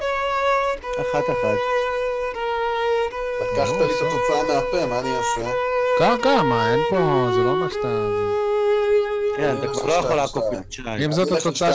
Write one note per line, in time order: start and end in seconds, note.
0.00 0.77 C#5
0.82 2.34 B4
2.34 3.10 A#4
3.10 5.01 B4
5.01 5.40 A#4
5.44 6.19 B4
6.19 6.94 A#4
6.94 7.71 F#4
7.71 10.02 G#4